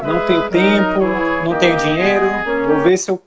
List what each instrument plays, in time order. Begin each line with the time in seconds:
0.00 bassoon G#3, clarinet G#4, oboe B4, flute E5
0.49 bassoon F#3, clarinet D#4, oboe A#4, flute D#5
0.99 bassoon E3, clarinet E4, oboe G#4, flute C#5
1.48 bassoon D#3, clarinet A#3, oboe G4, flute D#5
1.96 bassoon G#3, clarinet B3, oboe G#4
2.44 bassoon A#3, clarinet C#4, flute C#5
2.68 oboe G4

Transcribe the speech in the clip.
Não tenho tempo. Não tenho dinheiro. Vou ver se eu.